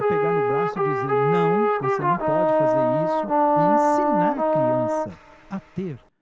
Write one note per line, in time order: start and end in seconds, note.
0.00 0.72 G#4
0.76 1.08 G4
1.08 1.80 G#4
1.82 2.00 G4
2.01 2.19 F4
2.19 3.28 D#4
3.28 4.36 D4
4.36 5.09 D#4